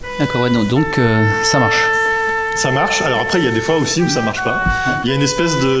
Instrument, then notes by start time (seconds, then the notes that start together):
oboe
0.02 B4
0.75 A4
3.98 G4
4.34 F#4
5.06 B4